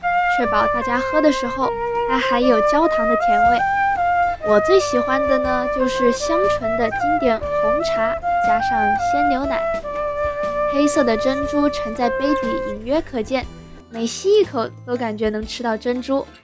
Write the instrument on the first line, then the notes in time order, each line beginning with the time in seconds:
flute
0.02 F5
0.42 D5
0.80 C5
1.61 A#4
2.20 C5
2.40 D5
2.81 D#5
3.19 F5
3.57 G5
3.96 F5
4.40 D#5
4.79 D5
5.79 C5
6.19 D5
6.61 E5
6.80 D#5
6.91 G5
7.00 F5
7.19 E5
7.40 D5
7.79 E5
8.21 F5
8.59 G5
8.99 F5
9.42 E5
9.82 D5
11.99 C5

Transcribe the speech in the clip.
确保大家喝的时候它还有焦糖的甜味。我最喜欢的呢就是香醇的经典红茶加上鲜牛奶，黑色的珍珠沉在杯底隐约可见，每吸一口都感觉能吃到珍珠，